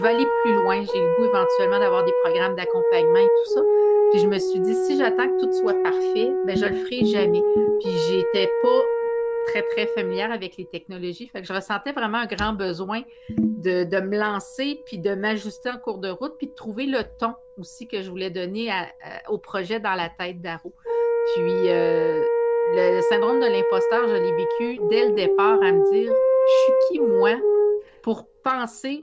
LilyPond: \new Staff \with { instrumentName = "horn" } { \time 4/4 \tempo 4 = 69 ais'4 b'2 ais'4 | gis'4 fis'2. | gis'4 ais'2. | b'1~ |
b'1~ | b'1 | ais'1~ | ais'8 gis'8 g'4 c''4 ais'8 gis'8 | }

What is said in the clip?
vais aller plus loin. J'ai le goût éventuellement d'avoir des programmes d'accompagnement et tout ça. Puis je me suis dit, si j'attends que tout soit parfait, ben je le ferai jamais. Puis j'étais pas très, très familière avec les technologies. Fait que je ressentais vraiment un grand besoin de, me lancer, puis de m'ajuster en cours de route, puis de trouver le ton aussi que je voulais donner au projet dans la tête d'Aro. Puis euh, le, syndrome de l'imposteur, je l'ai vécu dès le départ à me dire, je suis qui moi pour penser